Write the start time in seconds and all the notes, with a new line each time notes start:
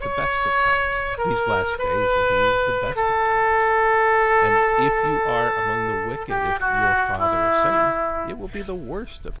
0.00 C#5
1.18 A#4
1.78 B4
2.95 A4
6.29 G4
6.59 F#4
7.18 E4